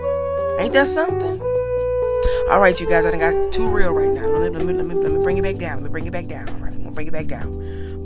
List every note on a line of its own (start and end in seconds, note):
0.00 0.70 C#5
0.70 1.40 F#4
1.40 2.79 B4
2.83 3.17 A4
3.17 3.52 G4
3.52 3.87 F#4
3.87 4.21 G4
4.21 4.55 A4
4.57 4.91 F#4
4.91 5.60 G4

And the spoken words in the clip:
Ain't that something? All right, you guys, I got too real right now. Let me, let me, let me, let me bring it back down. Let me bring it back down. All right, I'm gonna bring it back down.